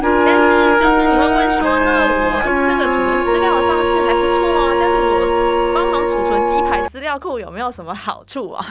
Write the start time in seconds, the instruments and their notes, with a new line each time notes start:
0.00 bassoon D4, clarinet F4, oboe A#4, flute G#5
0.77 clarinet D#4, bassoon D#4, flute F#5
1.61 bassoon G#3, oboe C5, flute G#5
2.43 bassoon C#4, clarinet F4, oboe C#5
2.82 bassoon C4
3.24 bassoon A#3, flute A#5
6.09 flute G#5